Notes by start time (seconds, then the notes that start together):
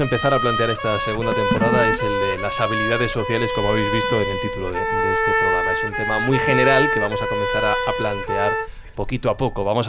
0.00 D#5
0.77 C#5
1.21 B4
1.59 A4
1.98 B4
2.36 C#5
3.18 B4
4.73 A4
5.91 G#4
6.31 A4
7.10 B4
8.27 A4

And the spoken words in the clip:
empezar a plantear esta segunda temporada es el de las habilidades sociales, como habéis visto en el título de, de este programa. Es un tema muy general que vamos a comenzar a, a plantear poquito a poco. Vamos